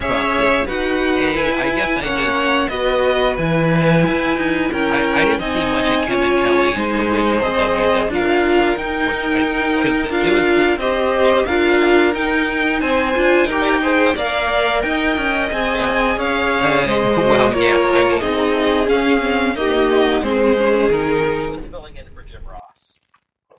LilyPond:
<<
  \new Staff \with { instrumentName = "violin" } { \time 4/4 \tempo 4 = 89 e''4 fis''4 gis''4 fis''4 | dis''4 gis''2 g''4 | gis''2. dis''4 | f''4 g''2 f''4 |
dis''4 f''4 g''4 gis''4 | g''4 f''4 g''4 gis''4 | f''4 dis''4 cis''4 dis''4 | f''4 dis''4 c''4 ais'4 | }
  \new Staff \with { instrumentName = "violin" } { \time 4/4 cis''4 b'2 cis''4 | b'2. ais'4 | dis''4 cis''4 c''2 | ais'1 |
c''4 ais'2 c''4 | ais'8 c''8 d''4 dis''2 | cis''4 c''4 ais'4 gis'4~ | gis'4 g'4 gis'2 | }
  \new Staff \with { instrumentName = "viola" } { \time 4/4 gis'4 fis'4 e'4 cis'4 | fis'4 e'2. | dis'4 f'4 dis'4 gis'4 | f'4 dis'2 f'4 |
g'4 f'4 dis'4. f'8 | g'8 gis'8 ais'2 gis'4~ | gis'4. fis'8 f'4 dis'4 | cis'8 c'8 ais4 c'8 cis'8 dis'4 | }
  \new Staff \with { instrumentName = "cello" } { \time 4/4 cis'4 dis'4 e'4 ais4 | b4 e4 e'8 dis'8 cis'4 | c'4 cis'4 gis4 c'4 | d'4 dis'2 d'4 |
c'4 d'4 dis'4 c'8 d'8 | dis'4 ais4 dis'8 cis'8 c'4 | cis'4 gis4 ais4 c'4 | cis'4 dis'4 gis4 dis4 | }
>>